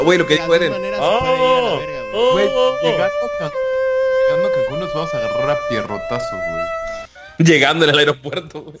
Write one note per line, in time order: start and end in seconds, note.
0.00 2.34 C5
2.35 3.53 D5
3.53 4.70 C5
4.70 5.88 D5
5.89 7.05 E5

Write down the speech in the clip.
Güey, lo que dijo Eren. ir a la ¡Oh! verga, güey. ¡Oh! Güey, llegando a, Can- llegando a Cancún nos vamos a agarrar a pierrotazos, güey. Llegando en el aeropuerto, güey.